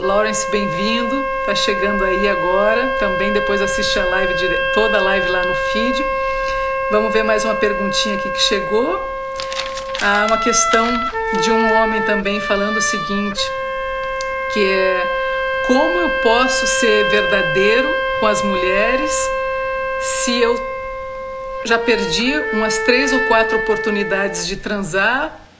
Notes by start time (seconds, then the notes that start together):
0.00 C5
10.01 E5
11.12 A4
12.24 D5
13.36 C5
21.67 A#4
22.24 A4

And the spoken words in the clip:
Lawrence, bem-vindo. Tá chegando aí agora. Também depois assiste a live, toda a live lá no feed. Vamos ver mais uma perguntinha aqui que chegou. Há uma questão de um homem também falando o seguinte, que é como eu posso ser verdadeiro com as mulheres se eu já perdi umas três ou quatro oportunidades de transar